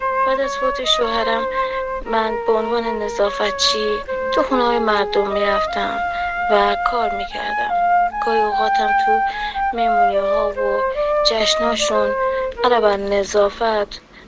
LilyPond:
\new Staff \with { instrumentName = "flute" } { \time 4/4 \tempo 4 = 148 c''4 cis''4 dis''8 cis''8 c''4~ | c''4 ais'2. | cis''2 c''4 gis'4~ | gis'4 dis''4 f''2~ |
f''2 gis''4 f''4 | gis''4 g''2 gis''8 g''8 | f''4 d''4 c''4 d''4 | dis''4 d''8 c''4. ais'4 | }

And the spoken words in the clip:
بعد از فوت شوهرم من به عنوان نظافتچی تو خونه های مردم می‌رفتم و کار می‌کردم. گاهی اوقاتم تو میمونی ها و جشناشون علاوه بر نظافت